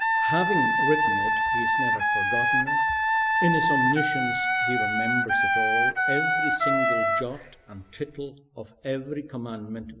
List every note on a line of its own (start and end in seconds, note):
0.00 1.98 A5
1.98 2.64 G#5
2.66 3.95 A5
3.95 5.27 F#5
5.27 5.93 G5
5.95 6.59 F#5
6.59 7.25 E5